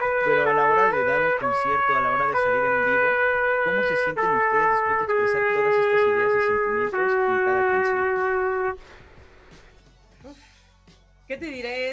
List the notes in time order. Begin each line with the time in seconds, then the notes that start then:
0.00 B4
0.46 A4
0.92 B4
1.41 C#5
2.33 B4
4.16 A4
5.08 G#4
6.92 F#4